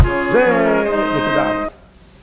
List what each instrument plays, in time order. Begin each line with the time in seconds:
0.00 bassoon C#3, clarinet F4, oboe G#4
0.07 flute C#5
0.44 bassoon F3, clarinet C#4
0.63 oboe A#4
0.84 bassoon G#3, clarinet D#4, oboe C5, flute D#5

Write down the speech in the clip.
זה נקודה א'.